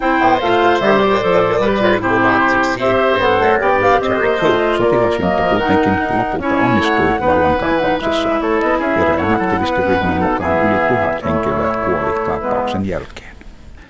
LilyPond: <<
  \new Staff \with { instrumentName = "flute" } { \time 4/4 \tempo 4 = 150 g''4 f''4 e''8 d''4.~ | d''4 c''2 e''4 | fis''4 g''8 f''8 dis''2 | d''4 dis''4 fis''2 |
gis''4 fis''2 gis''8 fis''8 | e''4 cis''8 dis''8 e''4 fis''4~ | fis''2 e''2 | cis''2. b'4 | }
  \new Staff \with { instrumentName = "oboe" } { \time 4/4 c''1 | b'4 g'2 c''4~ | c''4 d''4 c''2 | ais'1 |
cis''2 b'2~ | b'4 a'4 gis'4 cis''8 a'8 | b'4. a'8 gis'2 | e'1 | }
  \new Staff \with { instrumentName = "clarinet" } { \time 4/4 e'4 f'4 g'4 a'4 | g'8 f'8 e'2 g'4 | a'4 g'2 f'4~ | f'4 ais4 dis'2 |
e'2 dis'4 e'8 dis'8 | e'1~ | e'8 cis'8 dis'4 b2 | a2. b4 | }
  \new Staff \with { instrumentName = "bassoon" } { \time 4/4 c'8 b8 a4 g4 f4 | g4 c2 c'4 | b8 a8 b4 c'8 ais8 a4 | ais4 fis8 f8 dis4 dis'4 |
cis'4 a4 b4 e4 | gis4 a8 b8 cis'8 b8 a8 fis8 | b4 b,4 e2 | a,2 a4 gis4 | }
>>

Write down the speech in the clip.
uh, is determined that the military will not succeed in their military coup. Sotilasjunta kuitenkin lopulta onnistui vallankaappauksessaan. Erään aktivistiryhmän mukaan yli tuhat henkilöä kuoli kaappauksen jälkeen.